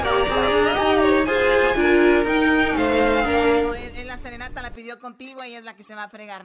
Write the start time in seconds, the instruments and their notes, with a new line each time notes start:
0.00 cello A#3, viola G4, violin D5 A#5
0.29 cello C4, viola G#4
0.50 cello D4
0.66 violin D#5
0.75 cello D#4, viola G4
1.02 violin C#5
1.24 cello F4, viola G#4, violin C5 G#5
1.74 cello D4, viola F4, violin A#4
2.24 cello D#4, viola D#4, violin G5
2.76 cello A3, violin C5 F5
3.23 cello A#3, viola D4, violin A#4